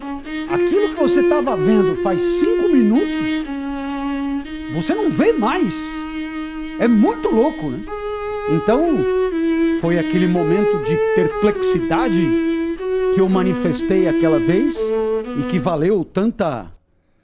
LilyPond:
\new Staff \with { instrumentName = "viola" } { \time 4/4 \tempo 4 = 122 cis'8 dis'8 f'8 dis'8 f'4 fis'4 | f'2 dis'4 cis'4~ | cis'4 dis'2.~ | dis'1 |
gis'2 fis'4 e'4 | dis'4 gis'4 a'4 gis'8 fis'8 | e'2 fis'4 b4 | e'2 a4 b4 | }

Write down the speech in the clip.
aquilo que você estava vendo faz cinco minutos, você não vê mais. É muito louco, né? Então, foi aquele momento de perplexidade que eu manifestei aquela vez e que valeu tanta,